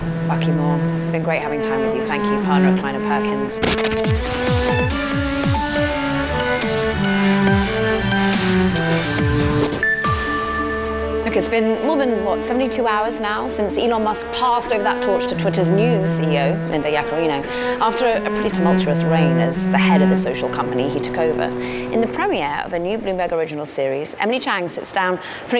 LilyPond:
\new Staff \with { instrumentName = "cello" } { \time 4/4 \tempo 4 = 86 e2 a4 gis8 fis8 | gis4 a4 b4 cis'4 | d'8 cis'8 b8 a8 g4 a8 g8 | fis8 e8 d4 a2~ |
a1 | ais4 b4 e2 | ais4 b8 ais8 gis8 fis8 e4 | fis4 b,2. | }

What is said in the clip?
Bucky Moore, it's been great having time with you. Thank you, partner at Kleiner Perkins. Look, it's been more than, what, 72 hours now since Elon Musk passed over that torch to Twitter's new CEO, Linda Yaccarino, after a pretty tumultuous reign as the head of the social company he took over. In the premiere of a new Bloomberg original series, Emily Chang sits down for an